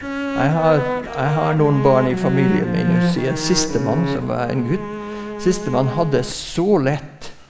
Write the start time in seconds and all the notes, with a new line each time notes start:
0.01 C#4
0.51 B3
1.05 A#3
1.57 G#3
2.11 F#3
2.63 F3
3.16 D#3
3.69 C#3
4.19 G#3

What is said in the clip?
Jeg har, jeg har, noen barn i familien min. Sistemann, som var en gutt, sistemann hadde så lett.